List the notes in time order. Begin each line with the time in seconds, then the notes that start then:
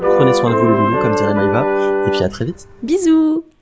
0.00 G3 B3 F4 D5
0.46 A3 C4 E4 C5
0.68 G3
0.91 F#3 D4 A4
1.34 G3 G4 B4